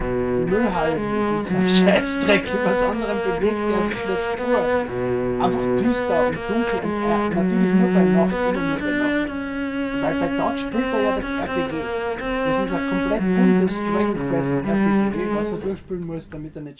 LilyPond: \new Staff \with { instrumentName = "cello" } { \time 4/4 \tempo 4 = 123 b,4 b8 ais8 gis4 fis4 | cis'4 b4 ais4 gis4 | ais4 b4 b,2 | b4 ais4 gis4 fis4~ |
fis4 b8 cis'8 d'4 cis'4~ | cis'2 c'4 cis'8 c'8 | ais4 c'4 cis'4 fis4 | gis4 cis4 g4 gis4 | }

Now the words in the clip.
Müllhalden und so ein Scheißdreck. Was anderem bewegt er sich nicht vor. Einfach düster und dunkel und er natürlich nur bei Nacht, immer nur bei Nacht. Weil bei Tag spielt er ja das RPG. Das ist ein komplett buntes Dragon Quest RPG, was er durchspielen muss, damit er nicht